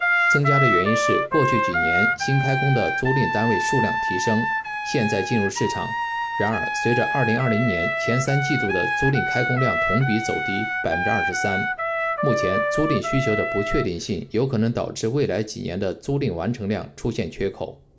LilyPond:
\new Staff \with { instrumentName = "trumpet" } { \time 4/4 \tempo 4 = 138 f''4 e''4 d''4 c''4 | f''4 g''2 a''4~ | a''2~ a''8. gis''4~ gis''16~ | gis''8. ais''2~ ais''16 gis''4~ |
gis''4 e''2 fis''4 | gis''4 fis''4 e''4 fis''4~ | fis''4 g''4 fis''4 e''4 | d''2 e''2 | }